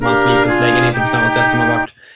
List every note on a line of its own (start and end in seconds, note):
0.01 0.95 D4
0.01 0.47 G4
0.01 0.46 A#4
0.01 0.92 F5
0.46 0.93 F4
0.46 0.93 G#4
0.92 1.86 D#4
0.92 1.86 G4
0.92 1.86 G5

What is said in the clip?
Man sliter och slänger inte på samma sätt som man varit,